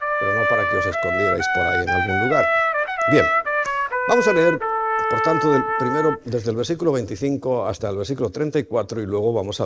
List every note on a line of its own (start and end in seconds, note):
0.00 0.92 D5
0.92 1.38 E5
1.38 1.84 F#5
1.86 2.08 G5
2.08 2.31 F#5
2.31 2.73 E5
2.73 2.85 D5
2.87 2.97 F#5
2.97 3.43 E5
3.45 3.65 D5
3.65 3.88 C#5
3.91 4.59 B4
4.61 6.21 A4